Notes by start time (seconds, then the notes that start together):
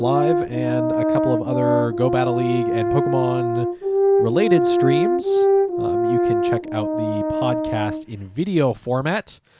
0.00 F4
0.51 D#4
1.43 D4
1.89 F4
3.81 G4
4.28 F4
5.22 G4
5.68 F4
6.62 D#4